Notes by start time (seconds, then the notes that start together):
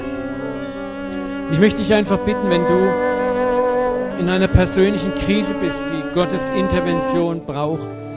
0.00 C#4
2.06 B3
4.11 C#4
6.19 C4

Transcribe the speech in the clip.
Und ich möchte dich einfach bitten, wenn du in einer persönlichen Krise bist, die Gottes Intervention braucht,